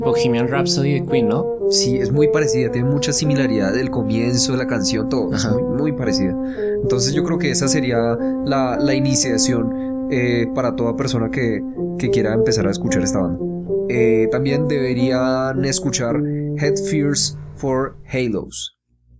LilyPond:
\new Staff \with { instrumentName = "tuba" } { \time 4/4 \tempo 4 = 112 ais4 f4 ais4 g4 | a4 b4 c'2~ | c'2~ c'16 b4 c'8.~ | c'16 gis8 g8 f4 c'8 ais8 c'8.~ |
c'16 d'4 c'2~ c'8.~ | c'2 f8 g8 a8 f8 | c'4 f8 g8 a4 b4 | c'4 fis4 d4 g4 | }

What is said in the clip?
Bohemian Rhapsody de Queen, ¿no? Sí, es muy parecida, tiene mucha similaridad, el comienzo de la canción, todo, es muy parecida. Entonces yo creo que esa sería la, la iniciación eh, para toda persona que, que quiera empezar a escuchar esta banda. Eh, también deberían escuchar Head Fears for Halos.